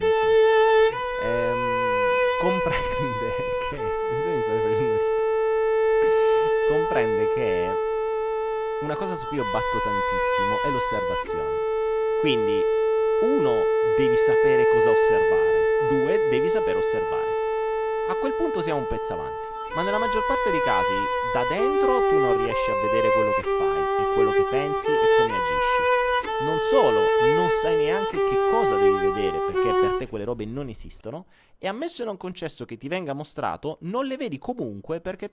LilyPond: \new Staff \with { instrumentName = "violin" } { \time 4/4 \tempo 4 = 64 a'4 b'2. | a'1~ | a'2 b'2 | a'1~ |
a'1~ | a'4 b'2 g'4 | c''4 g'4. a'8 b'4 | a'2 g'4. fis'8 | }